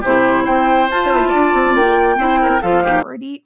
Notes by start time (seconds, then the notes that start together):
0.00 C3 E4 G4 C5
0.44 C4 C5 G5
0.89 F4 A5
1.11 E4
1.28 D4 D5
1.53 C4
1.74 A#3 G5
2.17 C4 E4 C5
2.41 A#4
2.61 F3 F4 A4 F5
2.83 D#4 G4